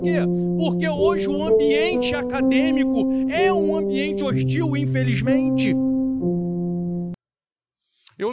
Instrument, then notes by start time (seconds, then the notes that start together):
tuba
0.00 F3
0.97 G3
1.46 A3
1.91 B3
2.38 C4
3.35 G3
4.30 C3
5.25 C4
6.20 F3